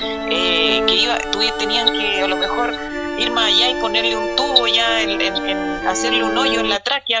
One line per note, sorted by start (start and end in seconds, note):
0.00 0.98 A3
0.00 0.96 C#4
0.00 2.90 A4
0.00 0.96 E5
0.96 2.89 D4
0.96 3.88 D4
0.96 2.89 F#5
2.89 4.84 F4
2.89 5.81 D5
2.89 4.82 A5
3.88 5.82 A#3
4.85 5.34 E4
4.85 6.77 G5
5.34 5.79 D4
5.79 6.77 A3
5.79 6.76 E4
5.79 6.77 C#5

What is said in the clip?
eh, que iba, tenían que a lo mejor ir más allá y ponerle un tubo ya, en, hacerle un hoyo en la tráquea,